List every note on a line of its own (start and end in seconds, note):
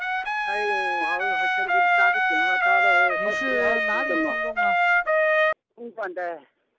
0.00 0.24 F#5
0.25 1.19 G#5
1.19 1.67 F#5
1.67 2.13 F5
2.13 2.61 F#5
2.61 3.09 F5
3.09 4.53 D#5
4.56 5.04 F5
5.05 5.53 D#5